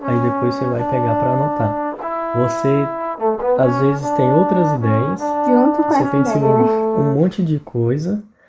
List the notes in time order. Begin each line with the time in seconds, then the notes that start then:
0.00 C#4
0.77 D4
2.02 E4
3.18 A3
3.40 B3
3.61 C#4
4.01 D4
4.79 C#4
5.18 D4
6.02 C#4
6.38 A3